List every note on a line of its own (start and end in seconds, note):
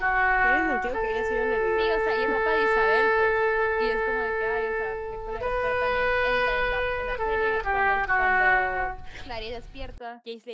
0.00 0.90 F#4
0.93 5.41 A4
5.41 7.18 B4
7.18 7.63 A4
7.64 8.07 G4
8.07 8.97 F#4